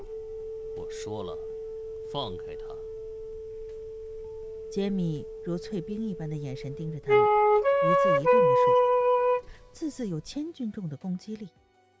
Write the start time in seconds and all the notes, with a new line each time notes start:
0.00 A4
7.06 G#4
7.61 C#5
8.24 B4